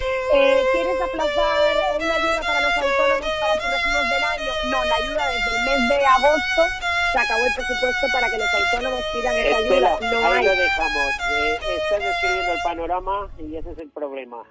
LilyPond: \new Staff \with { instrumentName = "violin" } { \time 4/4 \tempo 4 = 150 c''2. d''4~ | d''4 e''4 f''4 cis''4 | dis''4 f''2 dis''4~ | dis''4 f''2 fis''4~ |
fis''4 f''4 gis''4 fis''4~ | fis''4 f''4 dis''2~ | dis''4 f''4 g''4 gis''4 | f''4 dis''4 f''2 | }